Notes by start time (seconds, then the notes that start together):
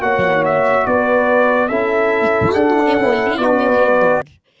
0.00 A#3 F#4 C#5 F#5
0.44 E5
0.86 B3 B4 D5
1.68 C#4 E4 A4 E5
2.54 D4 F#5
2.98 C#4 E4
3.37 B3 F#4 B4 D5